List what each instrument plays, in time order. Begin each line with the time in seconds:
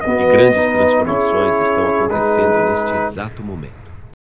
0.00 trombone B3, tuba B3, trumpet D#5
0.07 horn F#4
0.54 trombone D#4, horn B4
1.05 tuba C#4, trombone E4, horn G#4, trumpet C#5
2.09 tuba G#3, trombone D#4, trumpet B4